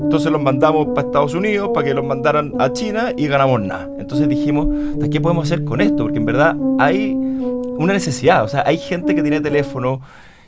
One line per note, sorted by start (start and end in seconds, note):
0.00 0.82 D4
0.84 1.63 B3
1.63 2.45 A#3
2.52 3.28 B3
3.28 4.11 C#4
4.11 4.93 D4
4.93 5.75 D3
5.76 6.58 D4
6.58 7.39 C4
7.39 8.22 B3
8.23 9.01 C#4
9.01 9.43 D4
9.47 9.87 C#4